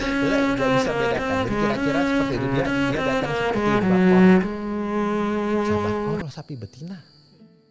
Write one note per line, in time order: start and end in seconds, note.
0.00 0.58 C#4
0.58 0.85 C4
0.85 1.15 A#3
1.17 1.47 C4
1.48 1.75 G#3
1.75 2.34 C#4
2.35 2.65 C#3
2.65 2.94 C#4
2.96 3.24 C4
3.24 3.53 A#3
3.54 3.82 G#3
3.82 4.41 F#3
4.41 6.19 G#3